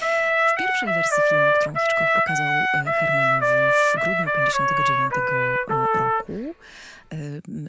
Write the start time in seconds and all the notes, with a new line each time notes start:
0.00 E5
0.56 F#5
0.86 E5
1.11 D5
1.74 E5
2.26 F#5
2.85 E5
3.40 D5
3.96 E5
4.26 D5
4.53 C#5
5.11 B4
5.69 A4